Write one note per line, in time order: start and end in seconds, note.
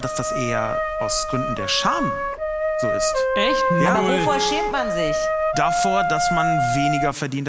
0.00 1.56 D#5
1.56 2.35 C#5
2.37 3.13 D#5
3.13 3.92 C5
3.93 4.72 G#4
4.74 5.52 D#5
5.52 7.10 F5